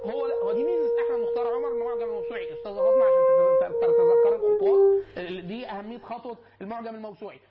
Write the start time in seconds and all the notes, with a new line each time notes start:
0.00 A#4
2.75 C5
3.70 A#4
4.39 G#4
4.59 G4